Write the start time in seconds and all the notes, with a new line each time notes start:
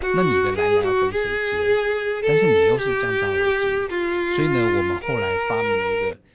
0.02 F#4
0.55 G#4
0.83 F#4
1.11 G#4
2.22 A4
2.78 G4
3.89 F4
5.01 A#4